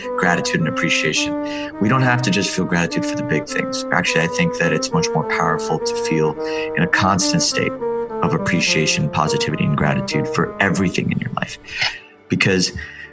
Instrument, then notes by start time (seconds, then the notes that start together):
bassoon
0.00 B3
0.57 C4
1.14 D4
1.71 D#4
2.89 D4
3.47 C4
4.04 B3
4.60 C4
4.90 A#3
5.20 A3
5.78 A#3
6.34 D#3
6.92 D#4
7.18 D4
7.50 C4
7.78 A#3
8.07 A3
8.36 G3
8.65 F3
9.25 A#3
9.49 G#3
9.80 G3
10.09 D#3
10.38 G#3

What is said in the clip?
gratitude and appreciation. We don't have to just feel gratitude for the big things. Actually, I think that it's much more powerful to feel in a constant state of appreciation, positivity, and gratitude for everything in your life, because